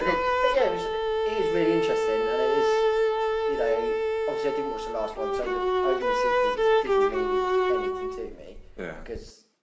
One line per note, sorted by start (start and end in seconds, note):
0.00 0.57 B4
0.58 5.14 A4
5.14 5.43 G4
5.45 6.01 F#4
6.01 6.56 B4
6.56 6.85 A4
6.86 7.13 G4
7.13 8.27 F#4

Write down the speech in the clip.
I did. But yeah, it was. It is really interesting, and it is. You know, obviously I didn't watch the last one, so the opening sequence didn't mean anything to me. Yeah. Because